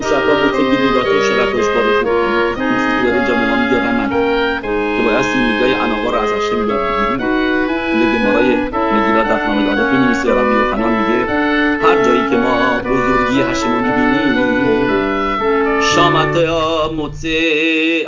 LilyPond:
<<
  \new Staff \with { instrumentName = "oboe" } { \time 4/4 \tempo 4 = 117 dis''1 | cis''4 dis''4 f''2 | g''4 gis''2. | dis''4 e''4 fis''4 gis''4~ |
gis''4 e''4 fis''2 | d''4 e''4 fis''4 e''4 | fis''4 d''4 e''4 fis''4~ | fis''4 e''4. d''4. | }
  \new Staff \with { instrumentName = "oboe" } { \time 4/4 ais'4 c''4 cis''4 c''4 | ais'4 gis'2. | ais'4 c''2.~ | c''4 cis''4 b'2~ |
b'4 a'4. b'8 cis''4 | b'4 a'2. | cis''4 b'4. a'4. | b'2 a'2 | }
  \new Staff \with { instrumentName = "clarinet" } { \time 4/4 g'4. gis'8 ais'4 gis'4 | f'4 dis'4 cis'2~ | cis'4 dis'2. | gis'2 fis'4 e'4 |
d'4 e'4 d'4 cis'4 | fis'4 e'4 d'4 cis'4~ | cis'4 fis'4 e'4 d'4~ | d'2 cis'4 fis'4 | }
  \new Staff \with { instrumentName = "tuba" } { \time 4/4 dis'8 d'8 c'4 g4 gis4 | ais4 c'4 cis'2 | ais4 gis2.~ | gis4 cis'4 dis'4 e'4 |
b4 cis'4 d'4 ais4 | b4 cis'4 d'4 a4 | ais4 b4 cis'4 d'8 cis'8 | b8 a8 g4 a4 d4 | }
>>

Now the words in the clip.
شتا موسه گدولاتو شرکادش باروخو یعنی این چیزی که داره اینجا به ما میگه رمک که بایستی میدای اناوا رو از هشم یاد بگیری اینجا گمارای مگیلا دفنامه دالفی نیمیسه ربی و خنان میگه هر جایی که ما بزرگی هشم رو می‌بینیم شامت متسه